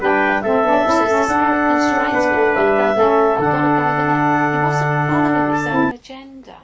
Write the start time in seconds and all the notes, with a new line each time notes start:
0.00 G3 D4 B4 G5
0.41 A3 C4 A4 E5
0.63 B3 D4
0.85 C#4 E4
1.04 A3 C#4
1.27 D4 F#5
1.90 C#4
2.12 B3 B4
2.34 A3
2.54 G3 E5
2.95 A3 C#4 A4
3.38 D3 D4 F#5
5.08 D4
5.51 A5
5.70 C4 E4